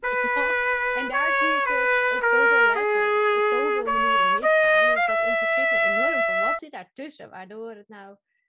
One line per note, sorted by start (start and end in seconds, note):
0.03 1.12 B4
1.12 1.66 C#5
1.66 2.21 B4
2.21 2.75 A#4
2.75 3.85 G#4
3.85 4.40 C#5
4.42 4.95 D#5
4.95 5.08 F5
5.08 6.59 E5